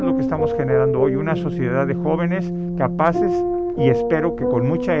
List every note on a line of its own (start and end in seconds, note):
0.00 0.31 C4
0.38 0.68 A#3
0.68 0.96 A3
0.96 1.27 G3
1.27 3.12 F3
3.13 3.75 F4
3.77 4.39 A#3
4.40 5.00 B3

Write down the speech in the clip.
es lo que estamos generando hoy, una sociedad de jóvenes capaces y espero que con mucha